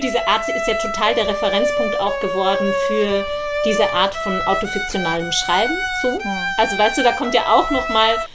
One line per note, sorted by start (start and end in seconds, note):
0.00 1.03 E5
1.03 2.06 D5
2.06 3.07 C#5
3.07 4.11 D5
4.14 4.64 E5
4.64 4.90 F#5
4.93 5.19 G5
5.19 6.19 F#5
6.19 7.22 G5
7.23 8.26 E5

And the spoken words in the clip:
diese Art, sie ist ja total der Referenzpunkt auch geworden für diese Art von autofiktionalem Schreiben. So. Hm. Also weißt du, da kommt ja auch noch mal